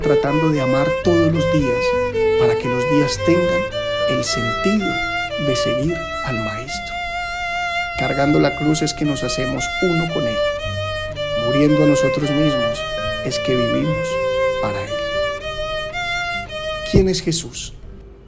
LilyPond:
\new Staff \with { instrumentName = "violin" } { \time 4/4 \tempo 4 = 113 a'8 b'8 c''4 d''8 c''8 b'4 | a'4 b'4 c''4 d''4 | e''4 f''4 d''4 e''4~ | e''8 f''2.~ f''8~ |
f''4 dis''4 f''4 d''4 | dis''4 d''4 c''4 d''4 | dis''4 d''4 c''2 | d''4 dis''4 f''4 dis''4 | }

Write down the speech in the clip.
tratando de amar todos los días para que los días tengan el sentido de seguir al Maestro. Cargando la cruz es que nos hacemos uno con Él. Muriendo a nosotros mismos es que vivimos para Él. ¿Quién es Jesús?